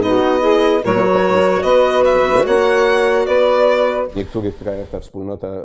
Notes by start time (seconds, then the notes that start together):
0.00 B3 D#4 F#4 D#5
0.39 E4 G#4
0.82 F#3 F#4 A#4 C#5
1.62 B3 B4 D#5
2.05 E5
2.44 A#3 C#5 F#5
3.26 B3 B4 D5